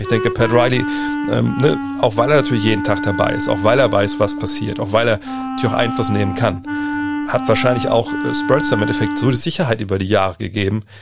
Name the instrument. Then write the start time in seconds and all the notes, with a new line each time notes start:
clarinet
0.02 F#4
0.36 E4
0.73 D4
1.41 C#4
2.10 D4
5.23 C4
6.63 D4
7.31 C4
8.04 D4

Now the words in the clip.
Ich denke, Pat Riley, ähm, ne, auch weil er natürlich jeden Tag dabei ist, auch weil er weiß, was passiert, auch weil er natürlich auch Einfluss nehmen kann, hat wahrscheinlich auch äh, Spurs im Endeffekt so die Sicherheit über die Jahre gegeben,